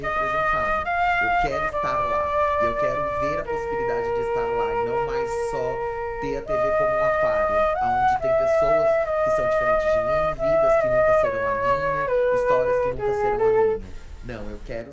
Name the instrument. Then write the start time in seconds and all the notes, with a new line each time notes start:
flute
0.02 D#5
0.85 F5
1.50 D#5
1.71 D5
3.45 A#4
6.46 D#5
7.74 F#5
8.20 E5
9.05 D#5
10.38 E5
10.81 D#5
11.23 C#5
12.07 B4
12.98 G#4
13.38 A4